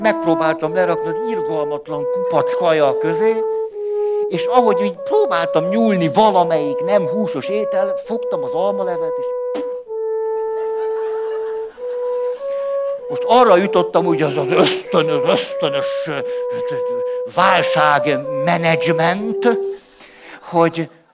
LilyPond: \new Staff \with { instrumentName = "horn" } { \time 4/4 \tempo 4 = 97 e'4 a'2 b'4~ | b'8 a'4. gis'4 b'4 | cis''2 b'2 | cis''4 b'2. |
a'2. b'4 | cis''4 b'4 a'8 g'8 fis'4 | b'4 cis''4 b'2 | c''4 d''8 c''8 b'4 g'4 | }